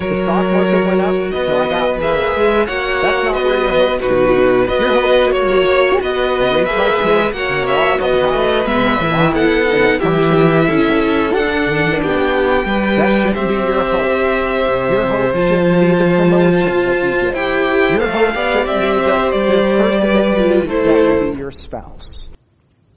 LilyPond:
<<
  \new Staff \with { instrumentName = "violin" } { \time 4/4 \tempo 4 = 90 cis''2 dis''4 e''4 | fis''4 dis''4 b'4 dis''4 | cis''4 dis''4 e''4 fis''8 e''8 | dis''4 e''4 fis''4 e''4~ |
e''4 fis''4 g''2 | e''2. a''4~ | a''2 g''4 f''4 | e''4 d''2 c''4 | }
  \new Staff \with { instrumentName = "violin" } { \time 4/4 ais'2 b'2 | cis''4 b'4 fis'4 b'4 | cis''4 b'2 cis''4 | b'2 a'4 g'4 |
a'2 g'4 b'4 | c''1~ | c''2.~ c''8 d''8~ | d''8 c''4. b'4 a'4 | }
  \new Staff \with { instrumentName = "viola" } { \time 4/4 fis'2. gis'4 | fis'2 dis'4 fis'4~ | fis'2 gis'4 fis'4~ | fis'4 b8 e'4 dis'8 e'4~ |
e'4 d'2 g'4~ | g'2. f'4~ | f'2 g'4 a'8 g'8~ | g'2~ g'8 f'8 e'4 | }
  \new Staff \with { instrumentName = "cello" } { \time 4/4 fis2 b4 ais8 gis8 | ais4 b4 b,4 b4 | ais4 b4 ais8 gis8 ais4 | b8 a8 gis8 e8 b4 e4 |
cis'4 d'4 b4 g4 | c'2 c4 f4~ | f4 f'4 e'4 a8 b8 | c'4 g2 a4 | }
>>